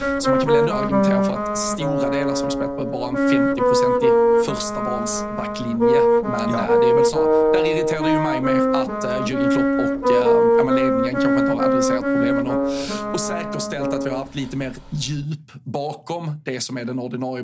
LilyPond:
\new Staff \with { instrumentName = "bassoon" } { \time 4/4 \tempo 4 = 135 cis'8 c'8 ais8 gis8 g4 gis4 | cis2. cis'4 | b4 ais4 gis2~ | gis4 ais4 gis4 ais4 |
dis2 dis'4 c'4 | gis4 cis'4. b8 ais4 | c'4 cis'4 c'4 cis'4 | cis4 gis2 cis4 | }